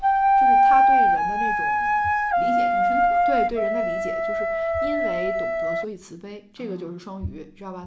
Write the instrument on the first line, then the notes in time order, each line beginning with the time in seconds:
flute
0.00 G5
1.16 G#5
2.32 F5
3.55 E5